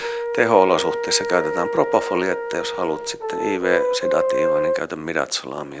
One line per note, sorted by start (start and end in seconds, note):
0.00 3.20 A#4
3.20 3.60 A4
3.61 4.00 B4
4.00 4.79 C5